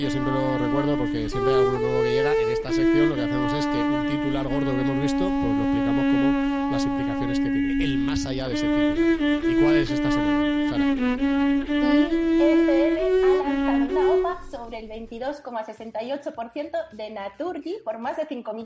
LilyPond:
\new Staff \with { instrumentName = "viola" } { \time 4/4 \tempo 4 = 134 d'2. g'4 | a'2 e'4 d'4~ | d'2 cis'2~ | cis'1~ |
cis'2. d'4 | e'8 d'8 e'4 d'2 | cis'8 b8 cis'4 d'4 e'4~ | e'4 fis'4 cis'4 fis'4 | }